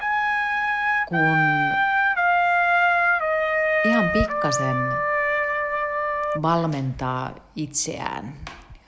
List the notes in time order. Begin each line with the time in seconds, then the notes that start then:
0.00 G#5
1.12 G5
2.15 F5
3.20 D#5
4.29 D5